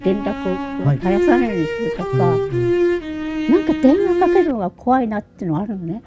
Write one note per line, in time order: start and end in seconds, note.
0.00 1.00 C#4
1.01 1.46 F4
1.46 1.96 A#4
1.99 2.49 G4
2.51 3.00 F4
3.00 3.98 D#4
3.98 4.48 F4